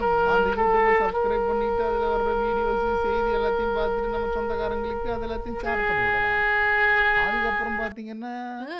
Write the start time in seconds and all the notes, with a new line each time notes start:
0.00 A#4
0.56 A4
1.13 A#4
5.63 G#4